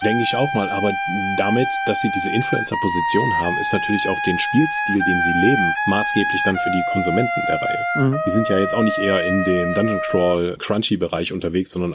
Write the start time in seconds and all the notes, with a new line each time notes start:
0.00 G5
2.71 A#5
3.43 G#5
4.99 G5
5.76 G#5
6.54 F5
8.11 D#5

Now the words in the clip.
Denke ich auch mal, aber damit, dass sie diese Influencer-Position haben, ist natürlich auch den Spielstil, den sie leben, maßgeblich dann für die Konsumenten der Reihe. Mhm. Die sind ja jetzt auch nicht eher in dem Dungeon Crawl Crunchy Bereich unterwegs, sondern